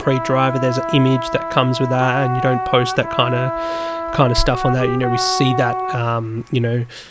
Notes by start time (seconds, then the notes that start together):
0.00 E4
2.00 F#4
3.01 E4
4.51 F#4
4.77 G4
5.01 F#4